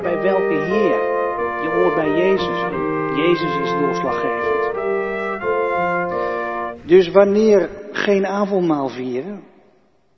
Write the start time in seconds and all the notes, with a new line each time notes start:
0.00 G3 G4 A#4 D#5
0.68 A3 F4 C5
1.34 A#3 A#4 D5
1.71 A3
2.02 G3 D#4 D#5
2.37 F3 F4 D5
2.71 D#3 G4 C5
3.37 F3 F4 A4
4.05 A#3 A#4 D5
4.42 A3
4.73 G3 G4 E5
5.40 A3 F4 C5 F5
5.75 F3
6.10 A#3 D5
6.41 A#4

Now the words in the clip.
Bij welke Heer? Je hoort bij Jezus en Jezus is doorslaggevend. Dus wanneer geen avondmaal vieren,